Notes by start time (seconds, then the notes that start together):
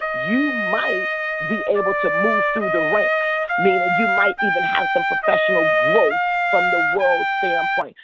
0.00 D#5
1.74 D5
2.60 D#5
3.48 F5
4.37 G5
5.23 D#5
6.10 F5
6.98 G5